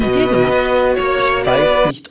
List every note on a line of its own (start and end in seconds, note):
0.00 0.48 B2
0.00 1.89 F#4
0.00 0.96 B4
0.00 0.94 D#5
0.48 0.96 B3
0.94 1.47 A#3
0.94 1.42 C#5
0.94 1.44 C#5
1.44 1.91 B3
1.44 1.91 B4
1.44 1.91 D5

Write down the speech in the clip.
mit dir gemacht? Ich weiß nicht,